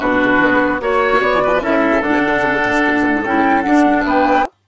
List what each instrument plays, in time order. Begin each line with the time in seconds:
0.00 bassoon B2, clarinet D4, oboe F#4, flute B4
0.40 bassoon B3
0.80 bassoon A#3, clarinet F#4, oboe C#5, flute C#5
1.21 bassoon B3, flute D5
1.43 oboe B4
1.61 bassoon C#4, clarinet E4, oboe A4, flute E5
2.01 bassoon D4, clarinet D4, flute F#5
3.24 bassoon C#4, clarinet E4, flute G5
3.61 clarinet D4, bassoon D4, flute F#5
4.05 bassoon B3, oboe B4, flute G5